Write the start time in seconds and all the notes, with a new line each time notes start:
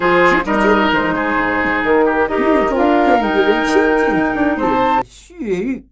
0.00 F3 F4 G#4 C5
0.44 G3 D#4 A#4 D#5
0.92 G#3 C5
1.15 G#4
1.35 G#2
1.83 D#3 A#4
2.05 G4
2.28 D#4 G4 A#4 D#5
2.72 D4 F4 F5
3.20 D#4 G5
3.66 D#3
4.12 D#4
4.34 D4
4.56 C4 C5 A5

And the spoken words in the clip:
实之精者乃是玉也。玉中最与人亲近者便是血玉。